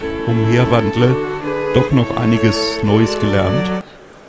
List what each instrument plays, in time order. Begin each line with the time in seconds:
0.00 cello A3, viola C#4, violin E4 A4
0.94 cello D3, viola D4, violin F#4
1.42 violin G#4 B4
1.89 cello A3, viola E4, violin A4 C#5
2.85 cello G#3, viola F#4, violin D5
3.35 cello F#3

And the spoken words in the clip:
umherwandle, doch noch einiges Neues gelernt.